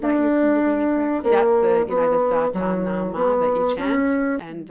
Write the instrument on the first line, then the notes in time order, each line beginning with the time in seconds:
bassoon
0.00 D4
1.23 A#3
1.88 B3
2.53 F#3
3.14 B3
3.77 C#4